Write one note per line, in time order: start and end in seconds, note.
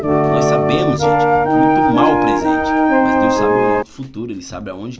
0.00 0.96 D3
0.00 0.95 A3
0.00 0.98 F#4
0.00 0.97 D5
0.98 1.44 A#3
0.98 1.46 D4
0.98 2.88 A#4
0.98 1.45 F5
1.44 1.91 D#4
1.44 1.93 D#4
1.44 1.92 G5
1.91 2.39 D4
1.91 2.40 F4
1.91 2.41 G#5
2.40 2.88 D#4
2.40 3.83 D#4
2.40 3.35 G5
2.88 3.36 C4
2.88 3.83 C5
3.35 3.83 G#3
3.35 3.82 G#5